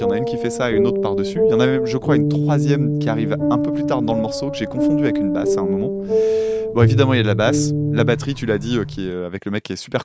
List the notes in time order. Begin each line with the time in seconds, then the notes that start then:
0.00 A#3
0.71 G3
1.35 A3
2.05 D3
3.39 D4
4.08 C#4
4.76 D4
5.42 G3
6.07 A3
6.79 A2
7.44 D3